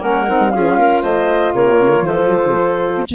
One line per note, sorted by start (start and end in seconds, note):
0.00 0.27 A#3
0.00 0.25 C#4
0.00 0.52 A#4
0.00 0.50 F#5
0.26 0.53 C4
0.26 0.52 D#4
0.50 1.02 C#4
0.50 3.05 F4
0.50 0.77 G#4
0.50 1.01 F5
0.77 1.02 A#4
1.02 1.53 A3
1.02 1.53 C5
1.02 1.54 D#5
1.54 2.05 A#3
1.54 2.05 A#4
1.54 2.05 C#5
2.05 3.05 F3
2.05 3.05 A4
2.05 3.05 C5